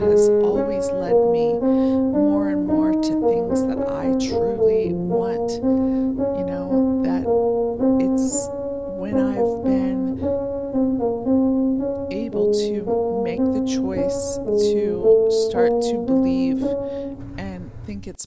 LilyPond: \new Staff \with { instrumentName = "tuba" } { \time 4/4 \tempo 4 = 112 gis4 cis'4 ais4 c'4 | d'4 dis'4 ais8 c'8 cis'8 c'8 | ais8 a8 f8 ais4 c'4 cis'8~ | cis'8 c'4 ais4 c'4 cis'8~ |
cis'4 c'8 ais8 c'4 cis'4 | c'8 ais8 c'4 cis'4 gis4 | ais4 c'4 cis'4 gis4 | a4 ais4 c'4 cis'4 | }